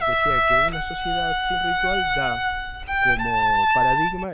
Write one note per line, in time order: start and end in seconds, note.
0.00 0.71 E5
0.72 2.84 F#5
2.87 3.19 G5
3.19 4.24 A5